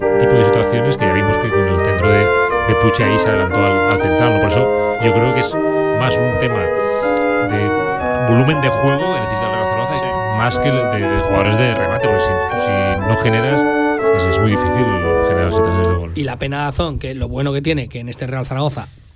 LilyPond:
<<
  \new Staff \with { instrumentName = "trumpet" } { \time 4/4 \tempo 4 = 120 g'2 d''4. dis''8 | f''4 d''4 c''8 ais'8 f''4 | g''4 f''2 dis''4~ | dis''2 f''4 fis''4 |
gis''2 ais''2~ | ais''4 fis''4 gis''2 | a''4 g''4 a''8 g''8 fis''4 | e''4 d''2 cis''4 | }
  \new Staff \with { instrumentName = "horn" } { \time 4/4 d'2 a'4 ais'4 | c''4 ais'4 a'4 ais'4~ | ais'4 c''4 ais'8 gis'8 g'4 | gis'8 ais'8 b'2 ais'4 |
dis''4 cis''2.~ | cis''4 dis''4 b'4 cis''4~ | cis''4 d''4 a'2~ | a'8 g'8 fis'4 e'2 | }
  \new Staff \with { instrumentName = "trombone" } { \time 4/4 ais2 d'4 g'4 | f'2 dis'4 f'4 | dis'2 d'4 dis'4~ | dis'4 gis'2 fis'4~ |
fis'4 f'4 fis'2~ | fis'2 e'2 | fis'2 e'4 d'4 | cis'4 d'4 b4 a4 | }
  \new Staff \with { instrumentName = "tuba" } { \time 4/4 g2 fis4 g4 | a4 ais4 c'4 d'4 | dis'4 gis4 ais4 dis4 | b4 ais8 gis8 d'4 dis'8 cis'8 |
b4 cis'4 fis2~ | fis4 b4 e'8 d'8 cis'8 b8 | a4 b4 cis'4 d'4 | a4 b4 gis4 a4 | }
>>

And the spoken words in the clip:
tipo de situaciones que ya vimos que con el centro de, de Puche ahí se adelantó al, al central. ¿no? Por eso yo creo que es más un tema de uh, volumen de juego que necesita el Real Zaragoza más que de, de jugadores de remate, porque si, si no generas es, es muy difícil generar situaciones de gol. Y la pena de Azón, que lo bueno que tiene, que en este Real Zaragoza